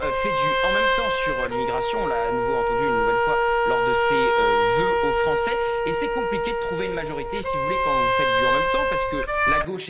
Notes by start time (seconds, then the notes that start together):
0.00 C5
1.49 A#4
7.43 C5
9.27 D5